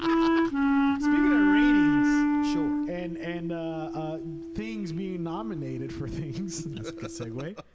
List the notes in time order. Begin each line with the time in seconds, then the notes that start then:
0.00 E4
0.49 C#4
0.99 D4
2.90 E4